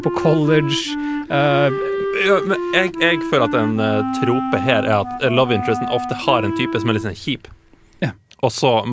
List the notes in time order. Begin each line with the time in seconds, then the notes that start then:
0.00 F4
0.41 E4
0.83 D4
1.27 E4
1.47 F4
1.66 G4
2.49 F4
2.91 E4
3.34 D4
3.73 C4
4.98 B3
5.20 A3
5.41 B3
6.22 E4